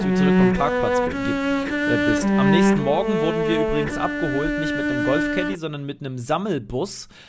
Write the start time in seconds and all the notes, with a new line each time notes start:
0.00 F#3
0.56 B3
1.11 C#4
1.69 D4
2.21 G3
2.77 A3
3.89 D4